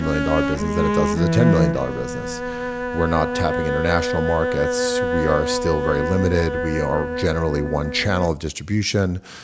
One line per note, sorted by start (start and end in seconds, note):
0.00 0.57 C#4
0.57 1.16 G#3
1.16 1.76 E3
1.76 8.28 B3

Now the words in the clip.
million dollar business than it does as a 10 million dollar business. We're not tapping international markets. We are still very limited. We are generally one channel of distribution.